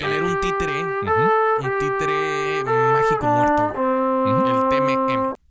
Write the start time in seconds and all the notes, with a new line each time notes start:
0.02 G4
1.06 A4
1.63 G4
2.66 A4
3.20 D4
3.75 C4